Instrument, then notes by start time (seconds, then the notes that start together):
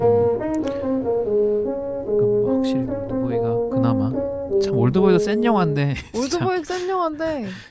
tuba
0.00 A#3
0.40 D#4
0.63 C#4
0.82 C4
1.04 A#3
1.25 G#3
1.64 C#4
2.05 G#3
2.45 C4
2.87 C#4
3.09 C4
3.30 A#3
3.70 C4
4.13 C#4
4.49 G3
4.95 G#3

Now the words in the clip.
음. 그럼 뭐 확실히 올드보이가 그나마 참 올드보이도 센 영화인데 올드보이 센 영화인데